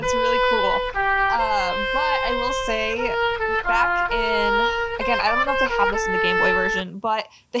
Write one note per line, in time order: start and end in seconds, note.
0.01 0.92 B4
0.94 1.38 G4
1.38 2.96 C5
2.96 3.39 A#4
3.39 3.62 A4
3.64 4.09 F4
4.09 4.99 A#4
4.99 5.22 C5
5.25 5.46 D5
5.46 5.69 C5
5.69 5.92 A#4
5.93 6.82 A4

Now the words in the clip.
It's really cool. Uh, but I will say, back in again, I don't know if they have this in the Game Boy version, but they